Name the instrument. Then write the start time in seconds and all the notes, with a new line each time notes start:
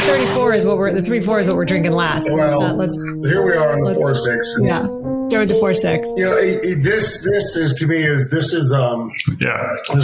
tuba
0.00 G3
0.40 A3
0.85 F3
1.27 A#3
1.46 C4
1.66 D4
1.87 A#3
2.09 D#4
2.50 D#3
3.35 A#3
4.61 B3
5.03 C4
5.48 A3
5.86 A#3
6.28 A3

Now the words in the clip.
thirty four is what we're the three four is what we're drinking last. Well, let's, not, let's here we are on the four six. Yeah, go with the four six. You know, it, it, this this is to me is this is um yeah this